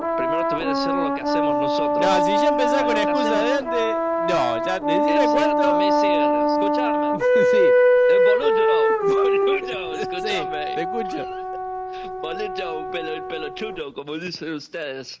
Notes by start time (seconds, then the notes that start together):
0.00 E4
0.61 C#4
1.20 D4
3.61 E4
4.80 D4
7.20 B4
8.41 A4
8.99 G4
9.60 F#4